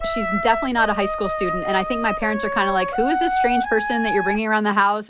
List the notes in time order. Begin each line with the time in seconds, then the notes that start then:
0.00 E5
0.75 D#5
2.21 C#5
2.92 F#5
3.63 G#5